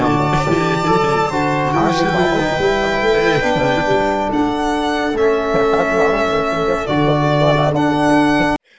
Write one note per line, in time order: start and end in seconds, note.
0.00 0.43 D3
0.00 0.43 F#4
0.00 1.29 D5
0.00 1.72 A5
0.45 0.87 E3
0.45 0.86 G4
0.86 1.30 F#3
0.86 1.29 A4
1.29 1.73 D3
1.29 2.16 F#4
1.29 1.72 C5
1.72 2.14 E3
1.72 4.29 B4
1.72 4.29 G5
2.14 2.57 F#3
2.14 2.37 E4
2.39 2.60 D#4
2.58 3.01 G3
2.58 3.41 E4
3.01 3.43 A3
3.41 3.86 B3
3.41 5.12 D4
3.86 4.28 G3
4.29 5.12 D4
4.29 8.56 A4
4.29 5.17 F#5
5.12 6.84 A3
5.12 6.87 C#4
5.12 6.86 E5
6.86 7.73 D3
6.86 7.73 F#4
6.86 7.72 D5
7.73 8.56 D4
7.73 8.56 F#5